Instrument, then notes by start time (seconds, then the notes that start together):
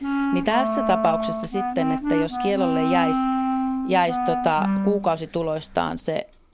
clarinet
0.00 C#4
0.45 A3
1.50 B3
1.73 C4
2.01 D4
2.27 B3
2.51 C4
4.03 B3
4.53 G3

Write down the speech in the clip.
Niin tässä tapauksessa sitten, että jos kielolle jäisi, jäisi tota kuukausituloistaan se,